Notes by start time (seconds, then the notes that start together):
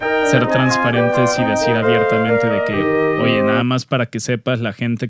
0.00 D#4 A#4 D#5 G5
0.21 D4
0.42 C4 D#4
0.49 G#5
0.68 F4
0.92 B3 G4 D5 G5
1.13 F4
1.35 C4 D#4 D#5
1.61 A#3
1.81 A3 C5 F5
2.26 A#3 A#4 D5
2.49 D#5
2.72 D#3 G4 A#4
3.18 C4 C5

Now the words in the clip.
ser transparentes y decir abiertamente de que, oye, nada más para que sepas la gente